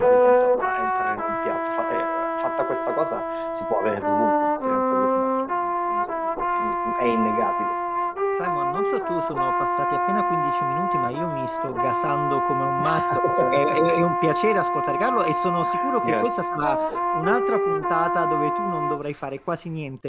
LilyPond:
\new Staff \with { instrumentName = "trombone" } { \time 4/4 \tempo 4 = 101 b4 fis'4 e'2~ | e'2~ e'8. d'4 c'16~ | c'4~ c'16 f'4 e'8 f'4~ f'16~ | f'4.~ f'16 g'8 f'8 g'8 e'8 f'16~ |
f'2~ f'8. e'4 f'16~ | f'1~ | f'1 | dis'8 f'8 g'4 f'2 | }